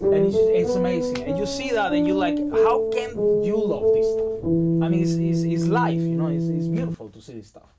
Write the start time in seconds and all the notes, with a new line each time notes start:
0.01 G3
0.32 A3
0.64 B3
1.26 C#4
1.89 D4
2.52 A3
3.16 G#3
3.79 A3
4.43 E3